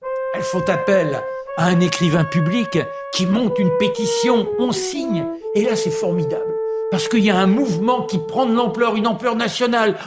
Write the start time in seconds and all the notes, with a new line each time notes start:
0.01 C5
1.46 C#5
3.47 B4
3.95 A#4
4.44 G#4
4.71 F#4
4.93 E4
5.41 A4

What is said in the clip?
Elles font appel à un écrivain public qui monte une pétition, on signe. Et là, c'est formidable. Parce qu'il y a un mouvement qui prend de l'ampleur, une ampleur nationale.